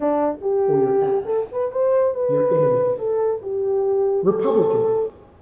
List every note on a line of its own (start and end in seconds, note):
0.00 0.40 D4
0.41 1.25 G4
1.25 1.46 A4
1.51 1.71 B4
1.71 2.14 C5
2.14 2.98 B4
2.98 3.41 A4
3.42 4.27 G4
4.28 5.10 A4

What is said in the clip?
or your ex, your enemies? Republicans,